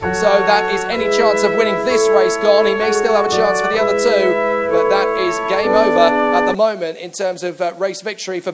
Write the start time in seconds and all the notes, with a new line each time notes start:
0.00 F#3 F#4 A4 C#5
0.91 G#3 E4 B4 E5
1.88 A3 A4 C#5
2.79 G#3 F#4
3.31 F#3 D5
3.75 G#3 E4 B4 E5
4.67 A3 C#5
5.14 A4
5.61 B3 D4 D5
6.08 G#4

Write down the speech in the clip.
So that is any chance of winning this race gone. He may still have a chance for the other two, but that is game over at the moment in terms of uh, race victory for